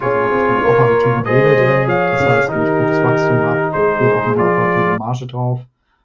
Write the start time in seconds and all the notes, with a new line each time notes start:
0.00 C#4 F4 G#4 C#5
0.30 C4
0.62 A#3 A#4
1.24 G#3 G#4 C5 D#5
1.58 F#3
1.86 F3 C#5 F5
2.19 C#3
2.47 D#3 D#4 G4 A#4
3.72 G#3 G#4 C5
4.36 F3 F4 D5